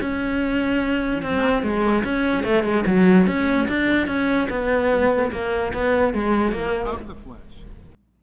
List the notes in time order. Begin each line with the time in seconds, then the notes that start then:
0.00 C#4
1.22 C4
1.62 G#3
2.04 C#4
2.43 A3
2.63 G#3
2.86 F#3
3.27 C#4
3.68 D4
4.07 C#4
4.49 B3
5.31 A#3
5.73 B3
6.13 G#3
6.52 A#3